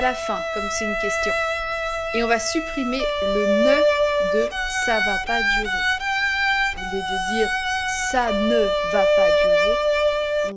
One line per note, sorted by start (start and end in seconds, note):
0.00 2.99 E5
2.99 4.49 D5
4.51 5.26 F#5
5.26 5.64 G5
5.65 5.99 F#5
5.99 6.74 G5
6.77 8.26 F#5
8.26 10.51 D5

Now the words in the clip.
la fin comme c'est une question. Et on va supprimer le ne de ça va pas durer. Au lieu de dire ça ne va pas durer, on